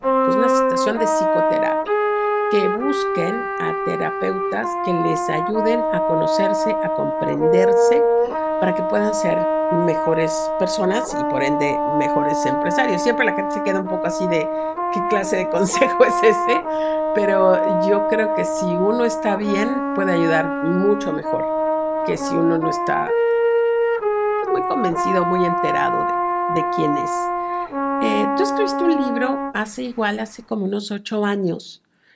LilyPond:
\new Staff \with { instrumentName = "trombone" } { \time 4/4 \tempo 4 = 65 c'4 dis'4 gis'4 g'4~ | g'4 f'4 dis'2 | ais4 dis'2. | d'2. dis'4 |
f'8 dis'8 f'4 dis'2~ | dis'4 cis'2 dis'4 | cis'8 f'8 ais'4 gis'8 fis'8 f'4~ | f'2 cis'2 | }